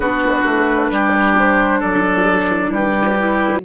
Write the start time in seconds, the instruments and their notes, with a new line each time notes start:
0.00 bassoon B3, clarinet D4, oboe F#4, flute B4
0.45 bassoon A3
0.90 bassoon G3, oboe G4
1.38 flute C5
1.79 bassoon F#3, oboe A4, flute D5
2.70 bassoon G3, oboe G4, flute B4
3.18 clarinet E4